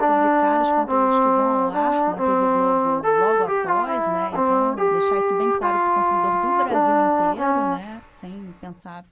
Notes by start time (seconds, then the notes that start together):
0.00 D4
0.87 C4
1.73 D4
2.17 C4
3.03 A4
3.47 G4
3.68 F4
3.88 E4
4.35 C4
4.77 G4
5.61 F4
6.72 D4
7.36 C#4